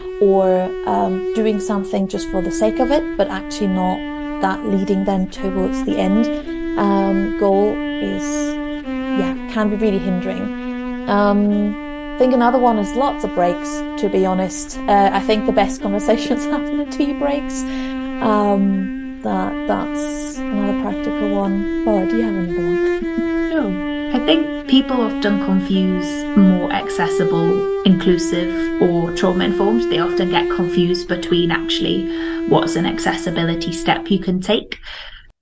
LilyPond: \new Staff \with { instrumentName = "viola" } { \time 4/4 \tempo 4 = 56 fis'2 e'4 d'4~ | d'4 c'8 d'8 e'4 d'4~ | d'16 c'8 b2 d'4~ d'16~ | d'4.~ d'16 c'4 d'4 c'16~ |
c'2 d'4 c'8 d'8 | e'4 f'8 e'8 d'4 cis'4 | d'4 g'4 e'4 f'4~ | f'4 e'2. | }